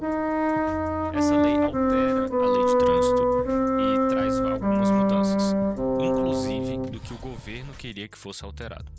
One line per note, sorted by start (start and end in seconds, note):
0.00 1.13 D#4
1.13 1.71 D4
1.71 2.29 C4
2.29 3.44 B3
3.44 4.59 C4
4.60 5.74 G3
5.74 6.90 C3